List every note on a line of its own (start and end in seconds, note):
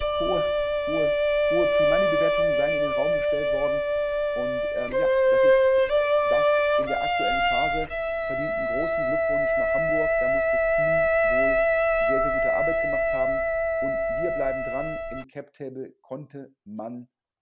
0.00 4.90 D5
4.92 5.89 C5
5.89 6.86 D5
6.86 7.85 F5
7.89 15.24 E5